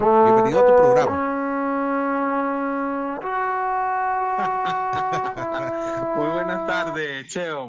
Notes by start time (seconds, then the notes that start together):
0.00 A3
0.52 B3
1.07 C#4
3.21 F#4
5.36 E4